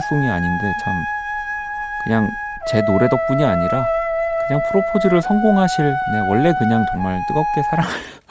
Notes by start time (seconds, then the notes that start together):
0.00 G#5
2.61 E5
5.22 F#5
6.97 G#5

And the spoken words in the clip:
송이 아닌데 참 그냥 제 노래 덕분이 아니라 그냥 프로포즈를 성공하실 네 원래 그냥 정말 뜨겁게 사랑